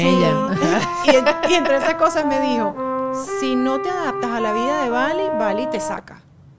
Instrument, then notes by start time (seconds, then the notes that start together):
trombone
0.02 C4
0.54 G4
0.80 F4
1.13 E4
2.20 D4
2.74 C4
3.27 G4
4.36 F4
4.89 D#4